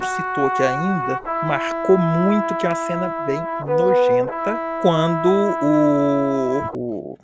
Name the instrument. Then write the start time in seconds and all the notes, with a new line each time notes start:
trombone
0.00 F#4
1.25 E4
3.66 B3
4.28 E4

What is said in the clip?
citou aqui ainda, marcou muito, que é uma cena bem nojenta, quando o, o